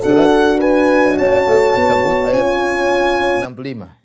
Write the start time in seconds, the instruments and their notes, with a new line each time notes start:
0.00 tuba D4, horn F#4 A4, violin F#5
0.58 horn B4, violin G#5
1.18 tuba C#4, horn C#5, violin A5
1.47 tuba A3
1.75 tuba B3
2.32 tuba C#4, horn F4, violin G#5